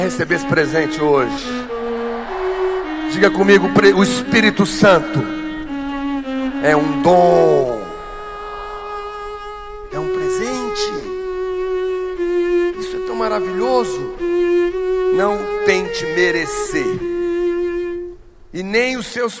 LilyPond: \new Staff \with { instrumentName = "viola" } { \time 4/4 \tempo 4 = 106 b8 cis'8 dis'4 cis'8 b8 ais4 | fis'4 dis'4 cis'4 b8 cis'8 | dis'2 cis'4 c'8 cis'8~ | cis'8 fis'4 gis'2~ gis'8~ |
gis'4. fis'4 gis'4 fis'8~ | fis'4. f'4 fis'4.~ | fis'4 f'4 fis'4 gis'4 | ais'4 gis'8 fis'8 f'2 | }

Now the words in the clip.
receber esse presente hoje? Diga comigo, o Espírito Santo é um dom, é um presente. Isso é tão maravilhoso. Não tente merecer, e nem os seus